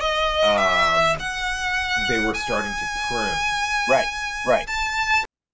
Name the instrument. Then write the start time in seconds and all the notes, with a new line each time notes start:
violin
0.00 D#5
0.57 E5
1.19 F#5
2.33 G#5
4.67 A5